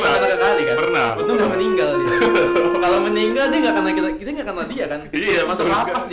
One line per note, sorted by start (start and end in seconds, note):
0.00 0.16 A#4
0.16 0.34 B4
0.35 1.11 A#4
1.15 1.48 G#4
1.48 1.86 F#4
1.90 3.40 F4
3.40 4.16 D#4